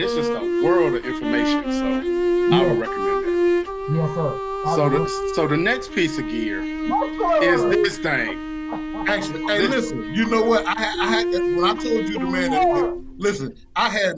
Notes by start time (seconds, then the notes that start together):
0.01 A#3
0.39 F4
1.03 D#4
1.22 D4
1.63 C4
2.01 F4
2.85 G4
3.24 F4
3.65 G4
5.88 D#4
7.48 F4
7.92 D#4
10.95 F4
11.75 D#4
12.14 C4
12.58 F4